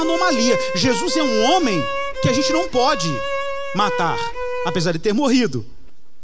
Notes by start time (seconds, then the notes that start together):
0.00 C5
0.80 A#4
1.07 C5
1.59 C#5
2.14 C5
2.72 C#5
3.78 B4
4.05 A#4
4.33 B4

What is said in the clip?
anomalia. Jesus é um homem que a gente não pode matar, apesar de ter morrido.